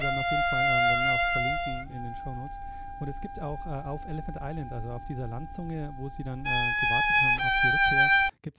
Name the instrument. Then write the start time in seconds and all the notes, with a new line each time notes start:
violin
0.00 F5
1.84 G5
6.45 G#5
7.38 G5